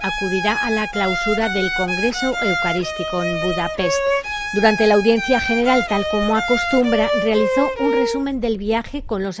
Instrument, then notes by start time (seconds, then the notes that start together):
violin
0.00 G#5
0.92 F5
1.41 F#5
1.87 G#5
2.13 F#5
2.32 F5
2.82 D#5
3.77 C#5
4.23 G#5
5.15 G5
5.65 F5
5.88 D#5
6.35 F5
6.84 D5
7.32 C5
7.75 A#4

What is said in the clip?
acudirá a la clausura del Congreso Eucarístico en Budapest. Durante la audiencia general, tal como acostumbra, realizó un resumen del viaje con los